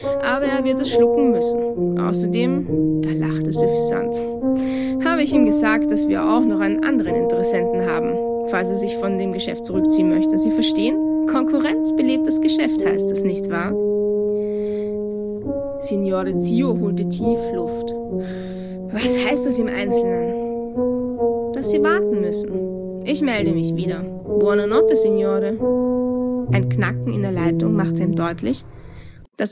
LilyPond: \new Staff \with { instrumentName = "tuba" } { \time 4/4 \tempo 4 = 68 cis'8 c'8 ais4 f4 dis4 | ais4 c'4 d'4 dis'4 | ais2. dis'4~ | dis'2~ dis'8 g4 gis8~ |
gis4. cis'4 f4 ais8~ | ais8 fis4 b4 ais4 b8 | ais8 gis4 fis4 e8 fis8 gis8 | a4 b4 b,4 e4 | }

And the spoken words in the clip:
aber er wird es schlucken müssen. Außerdem, er lachte suffisant, habe ich ihm gesagt, dass wir auch noch einen anderen Interessenten haben, falls er sich von dem Geschäft zurückziehen möchte. Sie verstehen? Konkurrenz belebt das Geschäft heißt es, nicht wahr? Signore Zio holte tief Luft. Was heißt das im Einzelnen? Dass Sie warten müssen. Ich melde mich wieder. Buonanotte, Signore. Ein Knacken in der Leitung machte ihm deutlich, dass